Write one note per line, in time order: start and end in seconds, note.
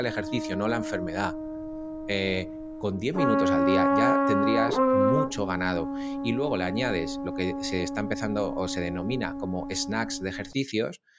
0.00 3.14 D#4
3.14 4.72 C#4
4.74 5.27 C4
5.27 10.53 C#4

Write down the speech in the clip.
el ejercicio, no la enfermedad. Eh, con 10 minutos al día ya tendrías mucho ganado. Y luego le añades lo que se está empezando o se denomina como snacks de ejercicios,